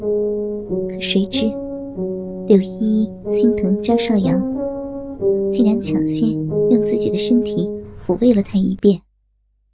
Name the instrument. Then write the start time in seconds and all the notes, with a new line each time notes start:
tuba
0.00 G#3
0.70 F#3
1.33 C#4
1.95 F#3
3.25 G#3
3.88 A#3
4.23 C4
4.55 C#4
5.20 G3
5.84 D#3
6.50 G#3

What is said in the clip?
可谁知，柳依依心疼张少阳，竟然抢先。用自己的身体抚慰了他一遍，